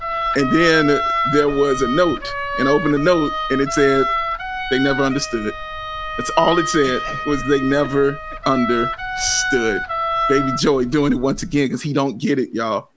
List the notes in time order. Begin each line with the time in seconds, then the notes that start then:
0.00 E5
0.38 D#5
0.72 E5
1.47 D#5
2.20 C#5
2.95 D#5
3.65 E5
4.38 F#5
5.10 D#5
8.42 E5
8.97 F#5
9.88 E5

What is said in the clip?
And then there was a note. And I opened the note and it said, they never understood. That's all it said was they never understood. Baby Joey doing it once again because he don't get it, y'all.